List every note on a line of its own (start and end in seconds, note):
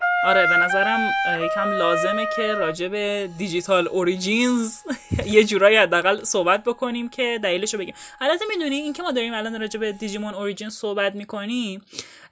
0.00 0.69 F5
0.69 1.38 G5
1.39 2.76 D#5
2.76 10.34 G#5